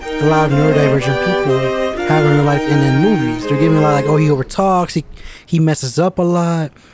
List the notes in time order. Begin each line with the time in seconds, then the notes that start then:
0.00 D#4 A#4 G5
0.26 D4
0.49 A3 C4 C5 F5
0.71 D#5
0.98 B3 G4 D5 G5
1.44 C4 C5 D#5
1.95 D4 F4 A#4 F5
2.40 D#4 G5
2.92 D#3
3.41 G#3 G#4 C5